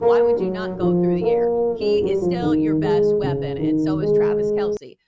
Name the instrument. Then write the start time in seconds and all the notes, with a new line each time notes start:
tuba
0.01 A#3
0.38 F#3
0.81 F3
1.21 A#3
1.79 G#3
2.02 G3
2.21 F3
2.41 D#3
2.82 G#3
3.22 C#3
3.58 D#3
4.00 G#3